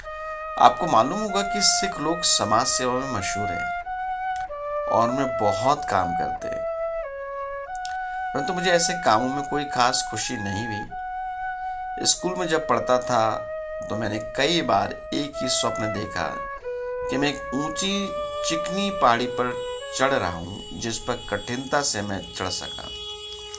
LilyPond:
\new Staff \with { instrumentName = "flute" } { \time 4/4 \tempo 4 = 94 dis''2 f''4 dis''4~ | dis''4 f''4 fis''4 d''4 | e''4 fis''4 e''4 cis''4 | fis''1 |
gis''4 fis''2 dis''4~ | dis''1 | e''4 cis''4 b'4 cis''4 | d''2 b'4 cis''4 | }